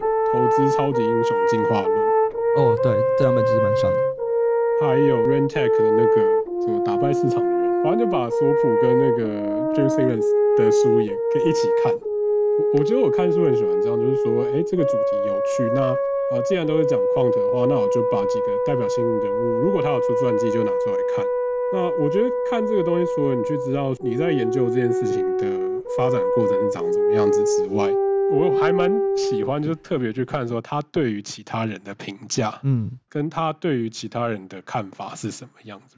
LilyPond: \new Staff \with { instrumentName = "horn" } { \time 4/4 \tempo 4 = 65 a'4 ais'4 a'8 ais'8 c''4~ | c''8 ais'4. a'4 f'4~ | f'4 ais'4 dis'4 gis'4 | ais'4 gis'2. |
cis''2 b'2~ | b'1~ | b'2 fis'2 | b'4 gis'4 g'2 | }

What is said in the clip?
《投资超级英雄进化论》。哦，对，这两本其实蛮像的。还有 Rentech 的那个什么打败市场的人，反正就把索普跟那个 James Simons 的书也可以一起看。我我觉得我看书很喜欢这样，就是说，哎，这个主题有趣。那 啊、既然都是讲 Quant 的话，那我就把几个代表性人物，如果他有出传记，就拿出来看。那我觉得看这个东西，除了你去知道你在研究这件事情的发展过程是长什么样子之外，我还蛮喜欢，就是特别去看说他对于其他人的评价，嗯，跟他对于其他人的看法是什么样子。